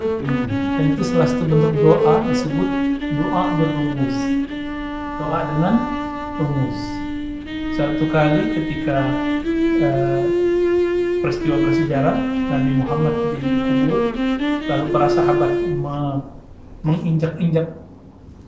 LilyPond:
\new Staff \with { instrumentName = "viola" } { \time 4/4 \tempo 4 = 121 a8 b8 cis'4 b4 a8 gis8 | a8 b8 cis'4 d'2 | cis'4 d'2.~ | d'2. dis'4~ |
dis'2 d'4 e'4 | f'2. e'4 | c'2 ais4 c'4 | ais8 c'8 d'8 dis'8 f'2 | }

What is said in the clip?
hmm. dan itu salah satu bentuk doa disebut doa berrumus doa dengan rumus. Satu kali ketika uh, peristiwa bersejarah Nabi Muhammad dikubur, lalu para sahabat me menginjak-injak